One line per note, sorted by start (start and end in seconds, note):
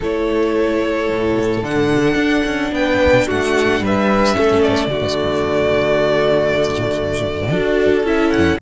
0.00 1.09 A3
0.00 1.62 E4
0.00 2.72 A4
0.00 1.64 C#5
1.09 1.62 A2
1.62 2.15 D3
1.62 4.34 D4
1.62 2.73 F#5
2.15 2.42 D4
2.45 2.71 C#4
2.71 3.26 B3
2.71 3.26 B4
2.71 3.28 G5
3.26 3.80 A3
3.26 3.81 F#4
3.26 3.84 F#5
3.80 4.35 G3
3.80 4.37 B4
3.80 4.61 E5
4.34 4.88 A3
4.34 4.88 C#4
4.34 4.90 A4
4.61 8.02 D5
4.88 7.47 D3
4.88 7.52 A3
4.88 7.49 F#4
7.50 8.03 D4
7.50 8.05 F#4
7.50 8.59 A4
8.03 8.57 C#4
8.03 8.59 E4
8.03 8.30 E5
8.30 8.57 F#5